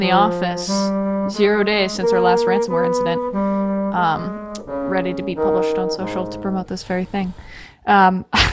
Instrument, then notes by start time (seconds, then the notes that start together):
bassoon
0.00 F3
0.66 G3
1.33 G#3
2.00 A#3
2.67 B3
3.32 G3
3.95 G#3
4.66 C#3
5.35 D#3
5.98 G#2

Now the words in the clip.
the office zero days since our last ransomware incident. Um ready to be published on social to promote this very thing. Um